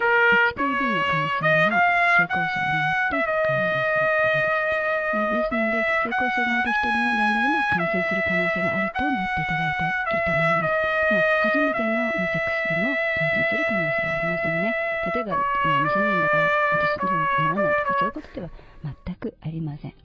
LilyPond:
\new Staff \with { instrumentName = "trumpet" } { \time 4/4 \tempo 4 = 106 ais'4 cis''4. dis''8 f''4 | fis''4. e''16 dis''2~ dis''16~ | dis''4.~ dis''16 e''4 fis''4 gis''16~ | gis''4.~ gis''16 e''2 fis''16~ |
fis''4.~ fis''16 e''4 dis''4~ dis''16~ | dis''8. e''2.~ e''16~ | e''2. cis''4 | d''2 cis''4 d''8 cis''8 | }